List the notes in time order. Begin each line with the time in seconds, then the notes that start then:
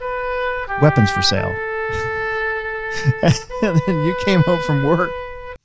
0.00 B4
0.67 G4
1.35 A4
3.49 B4